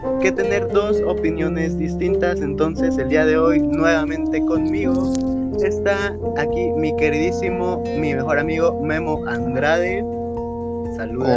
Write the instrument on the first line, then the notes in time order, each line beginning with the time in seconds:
tuba
0.03 C4
0.36 A#3
0.70 G#3
1.37 F3
2.06 G3
2.77 C4
3.44 D4
4.13 D#4
4.83 C4
5.51 G#3
6.21 A#3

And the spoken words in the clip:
que tener dos opiniones distintas. Entonces, el día de hoy, nuevamente conmigo, está aquí mi queridísimo, mi mejor amigo Memo Andrade. Saludos.